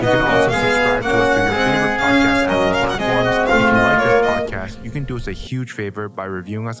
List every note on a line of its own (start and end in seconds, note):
0.00 0.25 B3
0.00 0.25 D#4
0.00 0.51 F#4
0.00 0.48 D#5
0.25 0.52 A#3
0.25 0.50 C#4
0.48 1.01 G#3
0.48 1.02 B3
0.48 1.01 G#4
0.48 0.98 F5
1.01 1.50 A#3
1.01 1.49 C#4
1.01 1.50 F#4
1.01 1.98 F#5
1.49 1.99 G#3
1.49 1.99 C4
1.49 2.48 G#4
1.98 2.48 C#4
1.98 2.97 C#4
1.98 2.47 F5
2.48 2.97 F#3
2.48 2.97 A#4
2.48 2.73 D#5
2.73 2.85 F5
2.89 2.98 F#5
2.97 3.48 G#3
2.97 3.96 C4
2.97 3.24 G#4
2.97 3.45 D#5
3.24 3.48 F#4
3.45 3.97 A3
3.45 4.47 F4
3.45 3.70 F5
3.74 3.98 D#5
3.97 4.46 A#3
3.97 4.47 A#3
3.97 4.22 C#5
4.22 4.47 D#5